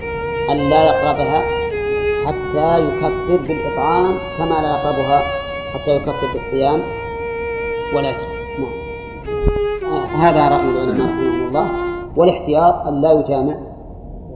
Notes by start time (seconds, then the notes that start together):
0.00 A#4
0.57 C5
1.14 A#4
1.70 G#4
2.29 F#4
3.47 A#4
4.04 C#5
6.07 B4
6.35 A#4
9.25 G#4
9.81 F#4
10.08 F4
10.96 E4
11.53 F4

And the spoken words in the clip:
أن لا يقربها حتى يكفر بالإطعام كما لا يقربها حتى يكفر بالصيام والعتق نعم. هذا رأي العلماء رحمهم الله. والاحتياط أن لا يجامع